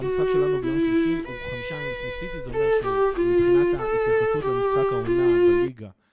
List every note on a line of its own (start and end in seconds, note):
0.01 0.63 F#4
0.63 1.24 E4
1.24 2.51 B4
2.53 2.83 A4
2.83 3.14 G4
3.16 3.78 F4
3.78 4.41 A4
4.41 5.04 G4
5.06 5.68 F4